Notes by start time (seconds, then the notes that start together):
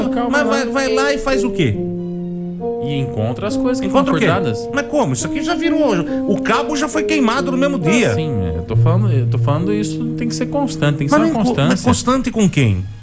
0.00 C4
0.42 A#3
0.85 A3
1.31 G3
1.73 F3
2.59 A#3
3.47 C4
4.32 A#3
5.20 D#4
5.62 D4
6.07 C4
6.49 A#3
6.91 G#3
7.37 F3
7.81 A#3
8.70 A#2
9.56 D#3